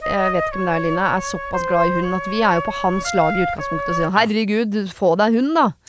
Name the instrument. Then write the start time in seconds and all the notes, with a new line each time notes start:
flute
0.00 D#5
0.51 C#5
1.53 C5
2.03 C#5
3.04 F5
3.58 C#5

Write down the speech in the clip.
jeg vet ikke om deg, Line, er såpass glad i hund at vi er jo på hans lag i utgangspunktet og sier herregud, få deg hund, da.